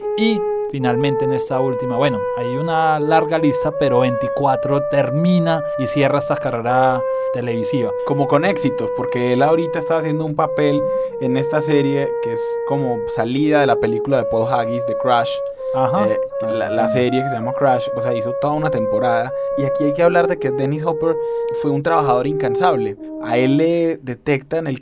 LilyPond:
\new Staff \with { instrumentName = "horn" } { \time 4/4 \tempo 4 = 81 gis'4 a'4 b'2 | a'8 b'8 cis''4 d''2~ | d''4 c''4 b'2~ | b'2 c''4 ais'4~ |
ais'2 gis'4 cis''4~ | cis''4 c''4 cis''8 dis''8 f''8 cis''8~ | cis''4 c''4 cis''4 g'8 gis'8 | ais'4. gis'8 g'4 dis'4 | }